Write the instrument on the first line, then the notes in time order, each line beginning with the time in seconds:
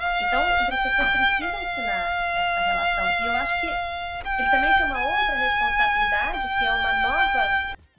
violin
0.00 F5
0.71 G5
1.41 F5
4.24 G5
4.94 G#5
6.33 G5